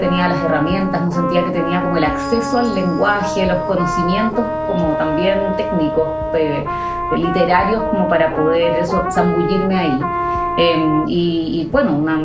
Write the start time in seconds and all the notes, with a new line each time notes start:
0.00 C#4
1.12 C4
1.53 C#4
3.19 D#4
3.77 F4
4.33 D#4
6.65 F4
7.21 F#4
7.51 F4
7.77 D#4
8.34 C#4
8.60 D#4
8.90 F4
9.04 F#4
9.14 G#4
9.72 F#4
10.00 F4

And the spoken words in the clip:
tenía las herramientas, no sentía que tenía como el acceso al lenguaje, los conocimientos como también técnicos, eh, literarios, como para poder eso, zambullirme ahí. Em, y, bueno,